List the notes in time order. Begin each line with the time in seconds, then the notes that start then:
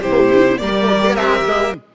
0.00 C3 E4 G4 C5
0.57 G3 G4 A#4 D5
1.15 C4 E5
1.45 A#3